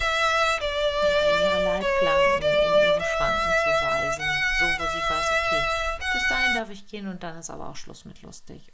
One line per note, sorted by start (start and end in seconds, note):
0.00 0.60 E5
0.60 1.80 D5
1.80 2.40 C#5
2.41 2.99 D5
2.99 4.18 E5
4.18 4.78 F#5
4.78 5.98 E5
6.01 6.60 F#5